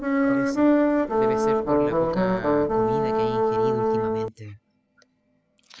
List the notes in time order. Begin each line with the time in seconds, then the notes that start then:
0.00 C#4
0.54 D4
1.09 A3
1.65 D3
1.90 E3
2.14 F#3
2.41 D3
2.68 A3